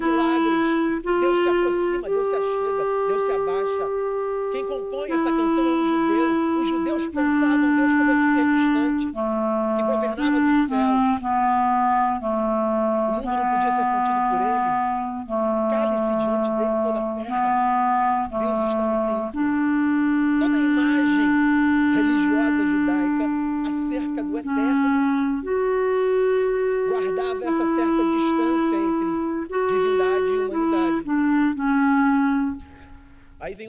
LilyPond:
\new Staff \with { instrumentName = "clarinet" } { \time 4/4 \tempo 4 = 59 e'4 f'4 g'2~ | g'4 e'2 d'4~ | d'4 a4 d'8 c'8 b4 | a4 b2 a4~ |
a4 b4 a4 d'4~ | d'1 | cis'4 fis'2 e'4~ | e'4 fis'4 e'8 d'8 cis'4 | }